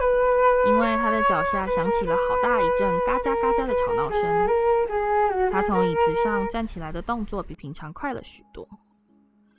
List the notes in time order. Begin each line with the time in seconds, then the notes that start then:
0.00 B4
0.81 C#5
1.65 B4
1.84 A#4
2.05 B4
3.23 A#4
3.67 B4
3.87 A#4
4.09 G#4
4.46 A#4
4.89 G#4
5.29 F#4
5.50 G#4
5.73 A#4